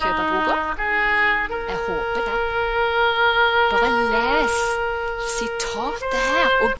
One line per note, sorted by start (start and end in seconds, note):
0.00 0.75 D#4
0.77 1.49 G#4
1.49 5.99 A#4
6.00 6.75 C5